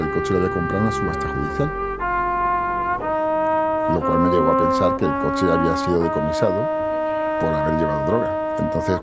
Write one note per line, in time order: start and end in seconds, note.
0.00 1.99 G4
1.99 2.99 F4
3.00 4.00 D#4
4.00 5.00 C4
5.00 6.00 C#4
6.00 9.00 D#4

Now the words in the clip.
el coche lo había comprado en una subasta judicial, lo cual me llevó a pensar que el coche había sido decomisado por haber llevado droga. Entonces,